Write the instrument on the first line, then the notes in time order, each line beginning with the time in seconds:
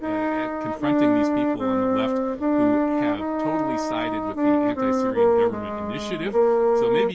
bassoon
0.00 D#4
0.80 D4
1.58 C4
2.39 D4
3.17 D#4
4.35 D4
4.74 C4
5.14 A#3
5.50 G#3
6.32 A#3